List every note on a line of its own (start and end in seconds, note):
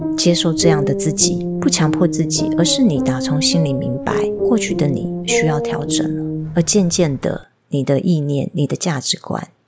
0.00 0.58 D#4
0.61 1.19 G3
1.20 1.77 F3
1.77 2.35 D#3
2.38 2.64 D#4
2.64 2.93 C#4
2.96 3.50 C4
3.50 4.08 C#4
4.08 4.37 G#3
4.38 4.67 G3
4.69 5.27 F3
5.28 5.83 A#3
5.83 6.42 D#3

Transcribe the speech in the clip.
接受这样的自己，不强迫自己，而是你打从心里明白，过去的你需要调整了。而渐渐的，你的意念、你的价值观